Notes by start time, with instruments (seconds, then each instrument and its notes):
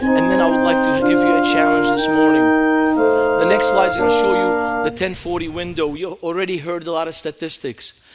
0.00 tuba C4, saxophone D#4, horn C5, clarinet G#5
0.50 clarinet G5
0.97 tuba D4, saxophone F4, clarinet F5
1.49 horn A#4
1.96 tuba D#4, saxophone D#4, clarinet G5
2.95 tuba A3, horn C5, clarinet F5
3.94 tuba A#3, saxophone D4, horn A#4